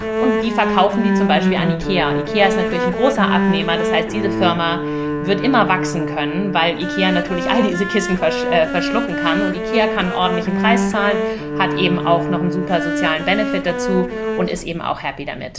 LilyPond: \new Staff \with { instrumentName = "cello" } { \time 4/4 \tempo 4 = 132 a4 gis4 g4 fis8 e8 | d4 a4 b8 a8 g4 | a4 a,4 d2~ | d2. d'4 |
c'4 f'4 b4 cis'4 | d'4 a4 ais8 a8 g4 | a4 d2. | d'4 cis'4 b4 a4 | }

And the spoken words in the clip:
und die verkaufen die zum Beispiel an Ikea. Ikea ist natürlich ein großer Abnehmer, das heißt, diese Firma wird immer wachsen können, weil Ikea natürlich all diese Kissen versch äh, verschlucken kann und Ikea kann einen ordentlichen Preis zahlen, hat eben auch noch einen super sozialen Benefit dazu und ist eben auch happy damit.